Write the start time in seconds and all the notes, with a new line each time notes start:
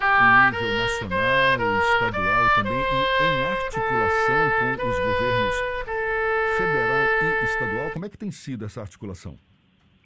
0.00 G4
0.51 A#4
1.10 C5
1.58 A#4
2.12 D5
2.64 C5
3.72 A4
4.78 B4
5.86 A4